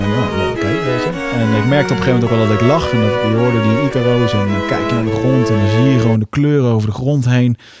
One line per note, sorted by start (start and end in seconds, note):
0.00 0.55 G#3
0.00 0.28 G#4
0.00 0.29 B4
0.00 0.56 D#5
0.29 0.55 F#4
0.29 0.54 A#4
0.54 0.86 C#4
0.54 0.81 E4
0.54 1.10 G#4
0.54 1.12 E5
0.81 1.13 B3
0.81 1.09 D#4
1.11 1.41 A#3
1.11 1.68 C#4
1.11 1.39 C#5
1.11 2.24 F#5
1.39 1.69 G#3
1.39 1.65 B4
1.65 2.23 F#3
1.65 4.48 F#4
1.65 2.21 A#4
2.23 2.80 A#3
2.23 2.78 C#5
2.23 2.81 E5
2.78 3.32 B3
2.78 3.34 B4
2.78 3.37 D5
3.32 3.88 C#4
3.32 3.92 A#4
3.32 3.91 C#5
3.91 4.47 B3
3.91 5.05 B4
3.91 4.47 D5
4.47 5.03 G#3
4.47 6.15 E4
4.47 5.03 E5
5.03 6.15 A3
5.03 6.15 A4
5.03 6.15 C#5